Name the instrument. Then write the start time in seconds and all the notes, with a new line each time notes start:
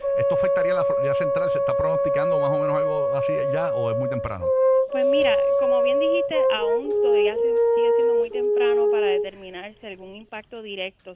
horn
0.00 C#5
4.39 C5
4.89 C#5
6.32 C5
6.58 A#4
6.83 G#4
7.32 A#4
8.30 G#4